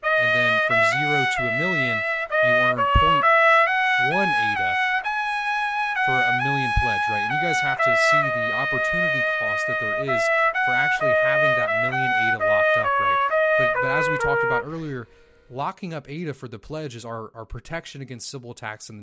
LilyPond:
\new Staff \with { instrumentName = "trumpet" } { \time 4/4 \tempo 4 = 131 dis''4. e''8 fis''4 e''4~ | e''4 dis''4 cis''4 e''4 | fis''4 gis''4 fis''4 gis''4~ | gis''4 fis''4 gis''2 |
fis''4 e''4 dis''2~ | dis''2 e''4 fis''4 | dis''4. e''8 fis''4 dis''4 | cis''4 dis''4 b'4 ais'4 | }